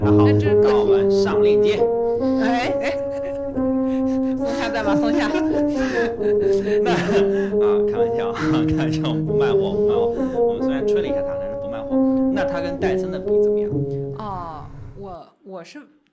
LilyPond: \new Staff \with { instrumentName = "tuba" } { \time 4/4 \tempo 4 = 136 gis,4 gis4 g4 gis4 | ais4 c'4 cis'2 | c'2 cis'4 d'4 | dis'8 d'8 c'8 ais8 gis8 g8 gis8 f8 |
g4 gis4 ais4 dis4~ | dis4 gis8 g8 gis8 ais8 c'8 ais8 | c'8 gis8 cis'2 c'4 | cis'4 fis4 gis4 cis4 | }